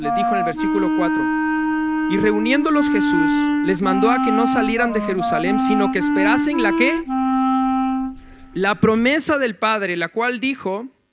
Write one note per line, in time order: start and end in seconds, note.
0.00 0.53 A#3
0.53 2.70 D#4
2.70 3.78 D4
3.81 4.75 C4
4.75 4.87 A#3
4.87 5.14 G#3
5.17 5.42 A#3
5.42 5.95 C4
5.95 6.48 D4
6.48 7.02 E4
7.05 8.13 C4